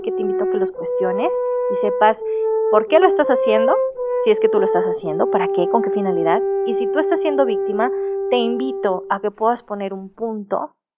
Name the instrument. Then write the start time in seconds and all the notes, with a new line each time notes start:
horn
0.00 F#4
0.74 B4
2.17 A4
2.87 G4
3.21 C5
3.95 B4
4.30 A4
5.01 G4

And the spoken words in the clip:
que te invito a que los cuestiones y sepas por qué lo estás haciendo, si es que tú lo estás haciendo, para qué, con qué finalidad, y si tú estás siendo víctima, te invito a que puedas poner un punto